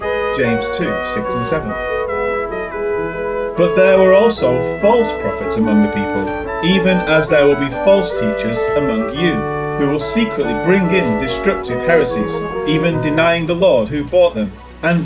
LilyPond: <<
  \new Staff \with { instrumentName = "trumpet" } { \time 4/4 \tempo 4 = 144 dis''4 fis''4 dis''4 cis''4 | dis''4 e''4 dis''8 b'4.~ | b'8 cis''4 dis''4 e''4.~ | e''4. fis''4. g''8 a''8~ |
a''8 g''4 fis''4 g''8 fis''8 e''8~ | e''2 d''2 | e''4 fis''4 e''2 | dis''4 cis''2 b'4 | }
  \new Staff \with { instrumentName = "horn" } { \time 4/4 b'4 cis''4. b'4 ais'8 | b'2 a'8 gis'4 b'8~ | b'8 a'2 gis'4 a'8~ | a'1~ |
a'2~ a'8 d''4.~ | d''4 cis''4 a'2~ | a'2 b'4 fis'4~ | fis'4 gis'4 fis'2 | }
  \new Staff \with { instrumentName = "trombone" } { \time 4/4 gis'4 fis'2.~ | fis'4 b8 e'2~ e'8~ | e'4. fis'4 b4 cis'8 | d'8 e'8 cis'8 d'2 e'8 |
cis'8 d'8 e'8 fis'8 e'8 d'4 b'8~ | b'8 a'4 g'8 fis'2 | e'4 d'2 cis'4 | b4. ais16 gis16 ais4 dis'4 | }
  \new Staff \with { instrumentName = "tuba" } { \time 4/4 gis4 ais4 b4 fis4 | b8 a8 gis4 fis8 gis8 e8 gis8~ | gis8 a4 fis4 e4 a8 | b8 cis'8 a8 d'2 cis'8 |
a8 b8 cis'8 d'8 cis'8 b8 a8 g8~ | g8 a4. d2 | cis'4 d'4 gis4 ais4 | b4 e4 fis4 b,4 | }
>>